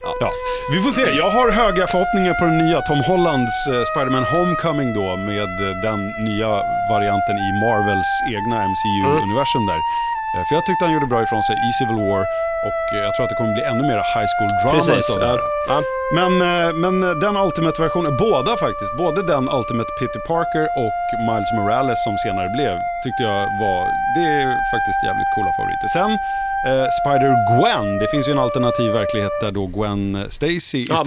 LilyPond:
\new Staff \with { instrumentName = "flute" } { \time 4/4 \tempo 4 = 65 b'4 dis''4 f''4 fis''4 | dis''4 e''2 f''4 | g''4 a''4 ais''4 a''4 | g''4 e''2 f''4 |
d''4 c''4 d''2~ | d''2 f''2~ | f''4 g''2.~ | g''4 f''4 dis''8 d''4. | }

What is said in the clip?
Ja. Ja, vi får se. Jag har höga förhoppningar på den nya Tom Hollands eh, Spider-Man Homecoming då med eh, den nya varianten i Marvels egna MCU-universum där. Eh, För jag tyckte han gjorde bra ifrån sig i Civil War och eh, jag tror att det kommer bli ännu mer high school drama Precis. av det här. Ja. Men, men den Ultimate-versionen, båda faktiskt, både den Ultimate Peter Parker och Miles Morales som senare blev, tyckte jag var, det är faktiskt jävligt coola favoriter. Sen eh, Spider-Gwen, det finns ju en alternativ verklighet där då Gwen Stacy Ja, istället.